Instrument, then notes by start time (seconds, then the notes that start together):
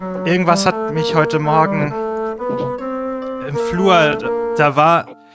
bassoon
0.00 F#3
0.47 G3
0.69 A3
0.93 A#3
1.43 A3
1.63 G3
1.89 A3
2.37 B3
2.78 C4
3.53 A#3
3.74 A3
4.22 A#3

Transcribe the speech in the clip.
Irgendwas hat mich heute Morgen im Flur. Da war.